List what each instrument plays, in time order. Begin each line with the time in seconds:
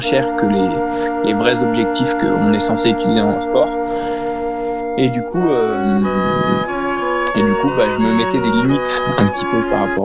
0.00 bassoon A#3, clarinet D4, oboe A#4, flute F5
5.31 clarinet F#4, flute F#5
5.38 bassoon D#4
5.66 bassoon C#4
6.01 bassoon B3, oboe D#5, flute G#5
6.64 bassoon C#4, clarinet F4, oboe C#5
6.98 bassoon B3
7.32 bassoon A#3, clarinet F#4, flute A#5
7.65 bassoon G#3, oboe B4
7.99 bassoon F#3, oboe C#5
8.35 oboe A#4
8.67 bassoon B3, oboe D#5, flute G#5
9.32 bassoon C#4, clarinet F4, oboe C#5
9.66 oboe G#4